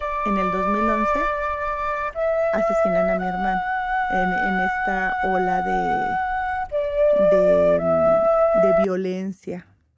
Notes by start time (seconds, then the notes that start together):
0.00 D5
2.14 E5
3.18 F#5
6.71 D5
7.78 E5